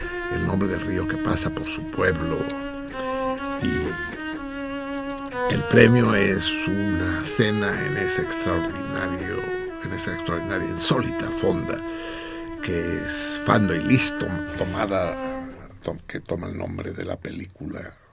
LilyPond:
\new Staff \with { instrumentName = "cello" } { \time 4/4 \tempo 4 = 124 f'4 dis'2. | cis'2 c'4 cis'8 fis'8 | f'8 dis'8 cis'2 b8 ais8 | b8 cis'8 dis'2 gis'4 |
fis'4 e'4 cis'4 fis'4 | e'1~ | e'2 d'2~ | d'2. c'4 | }